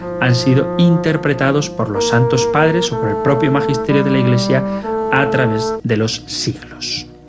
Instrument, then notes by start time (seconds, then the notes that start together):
bassoon
0.00 F3
1.93 A#3
2.90 A3
3.87 G3
4.81 A3